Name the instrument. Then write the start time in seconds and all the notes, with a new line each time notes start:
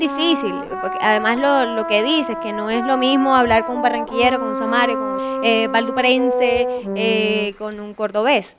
trombone
0.00 C#4
0.69 F#4
1.35 E4
2.72 F#4
3.40 E4
3.73 D4
4.10 C4
6.13 B3
6.81 G3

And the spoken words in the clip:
difícil. Porque además lo, lo que dice es que no es lo mismo hablar con un barranquillero, con un samario, con un eh, eh, con un cordobés.